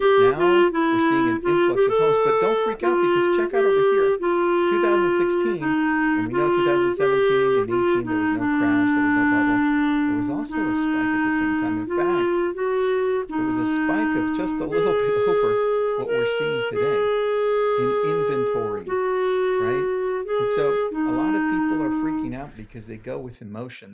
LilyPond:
\new Staff \with { instrumentName = "clarinet" } { \time 4/4 \tempo 4 = 86 g'8 f'8 e'4 f'8 g'16 a'4~ a'16 | f'4 g'4 f'2 | dis'4 f'4 g'4 f'8 dis'8 | d'2. dis'4~ |
dis'4 f'4 fis'4 dis'4~ | dis'4 gis'2 ais'4 | gis'2. fis'4~ | fis'4 gis'4 dis'2 | }